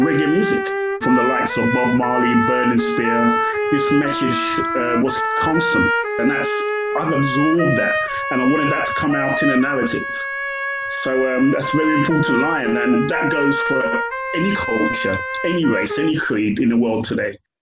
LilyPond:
\new Staff \with { instrumentName = "trumpet" } { \time 4/4 \tempo 4 = 119 g'2 a'4 b'4 | a'4. gis'8 a'4 gis'4 | e'2 a'4 ais'4 | gis'2 cis''4 dis''4 |
cis''2 dis''4 cis''4~ | cis''2. c''4 | ais'4 gis'4 ais'2 | c''2. ais'8 gis'8 | }